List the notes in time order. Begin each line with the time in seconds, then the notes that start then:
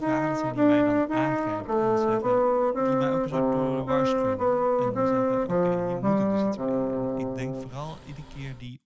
0.00 D#4
0.55 D4
1.08 D#4
1.67 A3
2.21 B3
2.74 C4
3.30 C3
3.86 C4
4.37 B3
4.94 C4
5.48 F3
6.01 G3
6.56 C3